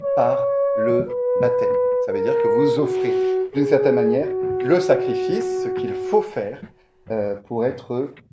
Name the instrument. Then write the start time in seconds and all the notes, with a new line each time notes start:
horn
0.00 C#5
1.07 B4
2.10 A#4
2.78 F#4
3.52 G#4
4.19 F#4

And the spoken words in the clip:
par le baptême. Ça veut dire que vous offrez d'une certaine manière le sacrifice, ce qu'il faut faire euh, pour être